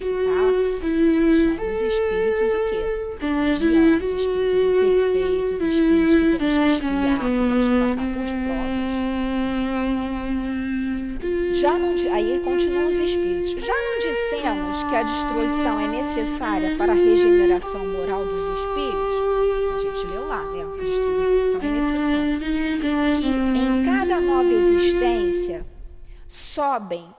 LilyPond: \new Staff \with { instrumentName = "viola" } { \time 4/4 \tempo 4 = 75 fis'4 e'4 a'2 | d'8 e'8 fis'2 e'4 | d'8 cis'8 b4 c'2~ | c'2 f'2~ |
f'4 ais'4 d'2~ | d'8 dis'8 f'4 g'2~ | g'2 fis'4 d'4 | dis'8 d'8 c'4 f'2 | }